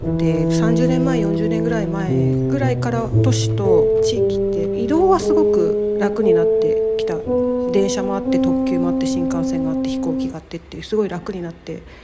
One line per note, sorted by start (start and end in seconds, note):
0.02 2.07 E3
2.07 2.59 C3
2.59 3.10 B2
3.11 3.62 A2
3.62 4.14 A3
4.14 5.17 G3
5.20 6.21 G#3
6.21 7.24 A3
7.26 8.24 B3
8.24 10.31 C4